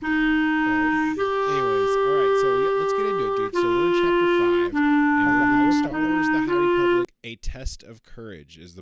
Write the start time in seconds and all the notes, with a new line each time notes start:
0.02 D#4
1.16 G4
3.52 F4
4.71 D4
5.89 D#4
6.47 F4